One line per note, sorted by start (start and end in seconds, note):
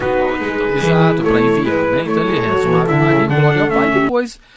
0.00 0.40 B3
0.00 0.82 D#4
0.00 0.40 F#4
0.00 1.23 B4
0.40 0.81 G#3
0.40 1.22 G#4
0.81 1.22 E3
0.81 2.46 E4
1.22 1.63 A3
1.22 1.63 A4
1.22 1.64 C#5
1.63 2.04 G#3
1.63 2.06 B4
1.63 2.05 B4
2.05 2.25 A3
2.05 3.90 A4
2.05 2.87 C#5
2.26 2.47 G#3
2.46 2.65 F#3
2.46 2.87 F#4
2.65 2.86 E3
2.87 3.09 D3
2.87 3.28 E4
2.87 3.28 E5
3.09 3.29 C#3
3.29 3.67 D3
3.29 3.70 D4
3.29 3.70 F#5
3.67 4.08 A3
3.67 4.09 C#4
3.67 4.09 E5
3.93 4.09 G4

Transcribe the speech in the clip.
o áudio também. Exato, né? para enviar. Né? Então ele reza uma Ave Maria, o Glória ao Pai, e depois